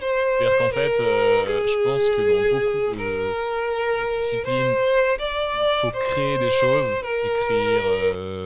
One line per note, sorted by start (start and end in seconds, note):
0.00 0.71 C5
0.71 1.45 A#4
1.46 2.94 G#4
2.98 4.44 A#4
4.44 5.18 C5
5.18 5.92 D5
5.93 7.02 C5
7.02 8.13 A#4